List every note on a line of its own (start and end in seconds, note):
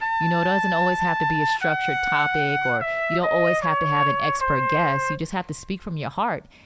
0.00 1.60 A5
1.60 2.80 F#5
2.80 3.20 E5
3.22 3.61 D#5
3.61 4.40 C#5
4.40 5.20 C5